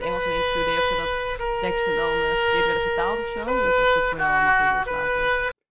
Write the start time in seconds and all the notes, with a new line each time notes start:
0.00 B4
1.38 A#4
3.46 B4
4.18 F#4
4.86 B4